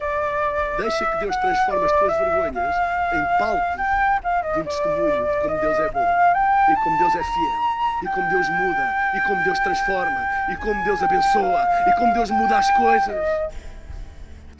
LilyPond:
\new Staff \with { instrumentName = "flute" } { \time 4/4 \tempo 4 = 142 d''2 e''4 fis''4 | d''4 e''4 f''2~ | f''4 g''4 f''8 dis''8 d''4~ | d''4 dis''4 f''4 g''4 |
a''4 ais''2 g''4~ | g''1~ | g''4 gis''4 g''4 f''4~ | f''4 g''2 dis''4 | }